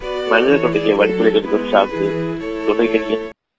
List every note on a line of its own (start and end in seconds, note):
0.00 0.46 B3
0.00 0.48 F#4
0.00 0.24 B4
0.00 0.49 D5
0.24 0.71 A4
0.46 0.94 E3
0.46 1.17 E4
0.46 0.72 C#5
0.71 0.95 G#4
0.71 0.96 D5
0.95 1.40 F#3
0.95 1.42 A4
0.95 1.44 A4
1.17 1.29 D4
1.30 1.42 C#4
1.40 1.87 G#3
1.40 1.88 B3
1.40 1.68 E4
1.40 2.38 B4
1.69 1.90 F#4
1.88 3.31 E4
1.88 2.37 G#4
1.95 2.40 E3
2.39 3.32 A3
2.39 3.32 A4
2.39 3.32 C#5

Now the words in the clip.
மனிதர்களுடைய வழிமுறைகளிலும் சார்ந்து துணையையும்